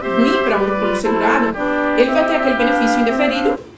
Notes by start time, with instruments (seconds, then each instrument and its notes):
0.00 bassoon C4, clarinet G4, oboe C5, flute E5
0.49 bassoon G3, oboe B4, flute D5
0.80 clarinet F4
1.02 bassoon A3, clarinet E4, oboe A4, flute C5
1.52 bassoon B3, clarinet D4, oboe G4, flute D5
2.05 bassoon C4, clarinet C4, flute E5
2.56 bassoon B3, clarinet D4, flute F5
3.07 clarinet C4, bassoon C4, flute E5
3.30 clarinet D4, flute F5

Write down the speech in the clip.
ruim para o segurado, ele vai ter aquele benefício indeferido